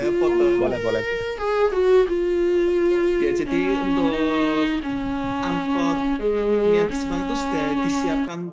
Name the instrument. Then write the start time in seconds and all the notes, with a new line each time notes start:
viola
0.02 F4
0.71 A#4
1.38 G#4
1.71 F#4
2.08 F4
3.45 C#4
4.12 D#4
4.82 C#4
6.19 G#3
6.90 C#4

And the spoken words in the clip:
ada foto. Boleh, boleh. Ya jadi untuk angkotnya di Semarang itu sudah disiapkan